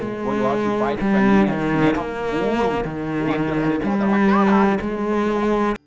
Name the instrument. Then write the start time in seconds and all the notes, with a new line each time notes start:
cello
0.00 G#3
1.00 G3
1.47 D#3
1.95 A#3
2.84 D#3
3.83 G3
4.80 G#3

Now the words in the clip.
O Boardwalk Empire pra mim é cinema puro Pô, dentro da é televisão. foda pra caralho, muito bom.